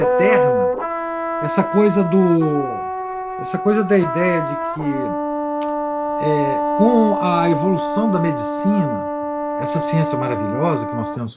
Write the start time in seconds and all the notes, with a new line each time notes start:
0.00 B3
0.80 E4
2.40 F#4
3.99 E4
4.81 D4